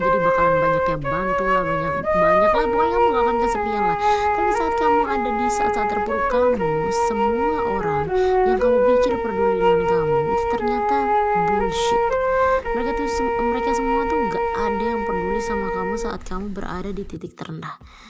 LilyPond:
\new Staff \with { instrumentName = "flute" } { \time 4/4 \tempo 4 = 119 c''2 cis''2 | dis''4 ais'2 gis'4~ | gis'4 ais'4 gis'2 | cis''8 b'8 ais'2~ ais'8 gis'8 |
fis'4 b'4 ais'2~ | ais'4 gis'2 ais'4 | c''4 ais'2.~ | ais'1 | }